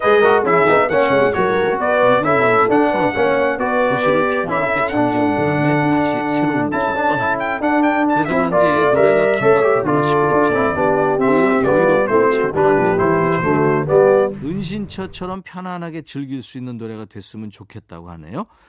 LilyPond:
<<
  \new Staff \with { instrumentName = "trumpet" } { \time 4/4 \tempo 4 = 134 dis''4 e''4 fis''4 cis''4 | d''4 e''4 fis''2 | d''2 e''4 fis''4~ | fis''2. a''4~ |
a''8 g''8 fis''8 g''8 a''8 e''8 d''4 | e''2 d''2~ | d''4 e''4 d''4 c''4 | b'4 c''2 d''4 | }
  \new Staff \with { instrumentName = "horn" } { \time 4/4 b'8 ais'8 gis'4 cis''4 ais'4 | b'4 a'4. b'8 cis''4 | b'2 a'2~ | a'1~ |
a'2. d''4~ | d''4 cis''4 a'2 | g'2~ g'8 f'8 e'8 fis'8 | g'2 fis'4 g'4 | }
  \new Staff \with { instrumentName = "trombone" } { \time 4/4 gis'8 fis'8 e'8 dis'8 cis'4 fis'4~ | fis'4 e'4 d'4 cis'4 | fis'4 g'4 e'4 d'4~ | d'2. e'8 d'8 |
e'4 d'4. e'8 f'4 | ais'4 a'8 g'8 f'4. e'8 | d'4 c'4 b4 c'4 | d'4 e'4 a4 b4 | }
  \new Staff \with { instrumentName = "tuba" } { \time 4/4 gis4 cis'8 b8 ais8 gis8 fis4 | b4 cis'4 d'4 ais4 | b2 cis'4 d'4 | d4 d'2 cis'4~ |
cis'4 d'4. c'8 ais8 a8 | g4 a4 d4 d'8 c'8 | b4 c'4 g4 a4 | g8 f8 e4 d4 g4 | }
>>